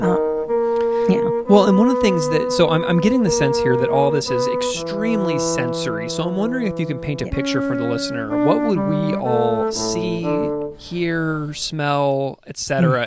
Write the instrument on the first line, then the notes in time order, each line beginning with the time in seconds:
bassoon
0.00 D#3
0.46 A#3
1.44 B3
3.24 A#3
4.24 B3
4.73 E3
7.29 C#4
8.28 D4
8.74 G3
9.23 A3
9.74 A2
10.21 D3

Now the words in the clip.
uh, yeah. Well, and one of the things that so I'm I'm getting the sense here that all this is extremely sensory. So I'm wondering if you can paint a yeah. picture for the listener. What would we all see, hear, smell, etc.